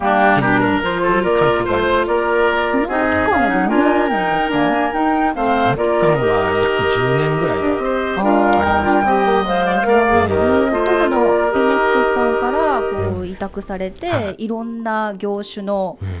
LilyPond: <<
  \new Staff \with { instrumentName = "flute" } { \time 4/4 \tempo 4 = 146 g'4 ais'4 c''4 d''4 | c''4 d''2 dis''4 | f''8 fis''8 gis''4 g''4 gis''4 | g''4 f''4 d''4 dis''4~ |
dis''1 | f''4 g''2 f''4~ | f''4 dis''2 d''4 | dis''1 | }
  \new Staff \with { instrumentName = "oboe" } { \time 4/4 d'4 g'8 ais'4 a'8 ais'4 | c''4 ais'2 gis'4~ | gis'4 ais'2.~ | ais'4 c''4 ais'2~ |
ais'2. c''4 | ais'2 dis''4. d''16 c''16 | d''4 ais'4 c''4 ais'4~ | ais'1 | }
  \new Staff \with { instrumentName = "clarinet" } { \time 4/4 ais4 d'4 f'2~ | f'2. dis'4 | cis'8 dis'8 f'4 dis'4 ais4 | dis'4 c'4 f'4 g'4~ |
g'1 | f'4 dis'8 f'8 g'4 c''4 | ais'8 gis'8 g'4 f'2 | g'1 | }
  \new Staff \with { instrumentName = "bassoon" } { \time 4/4 g2 f4 ais4 | a4 ais2 c'4 | cis'4 d'4 dis'4 d'4 | dis'4 a4 ais4 dis4~ |
dis2 dis'8 d'8 c'4 | d'4 dis'8 d'8 c'8 ais8 gis4 | ais4 dis4 a4 ais4 | dis1 | }
>>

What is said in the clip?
ていうようなそういう関係がありました。その期間はどのぐらいあるんですか、うん、その期間は約10年ぐらいは ありました。じゃあもうずっとそのハピネックスさんからこう委託されて、うん。はい、いろんな業種の